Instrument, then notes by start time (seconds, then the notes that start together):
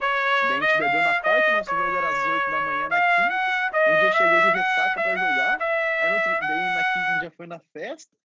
trumpet
0.01 C#5
0.60 D#5
0.81 F5
1.23 D#5
1.67 C#5
2.90 F5
3.29 F#5
3.73 D#5
4.13 E5
4.54 F#5
4.97 E5
5.16 F#5
5.59 E5
6.41 F#5